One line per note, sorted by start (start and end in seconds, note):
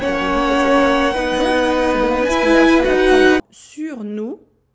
0.00 1.15 A#3
0.00 1.14 C#4
0.00 1.13 C#5
0.00 2.24 F#5
1.13 2.27 B3
1.13 2.27 D#4
1.13 3.39 B4
2.24 2.84 E4
2.24 2.81 E4
2.24 2.80 G#5
2.81 3.40 D#4
2.81 3.38 F#4
2.81 3.40 F#5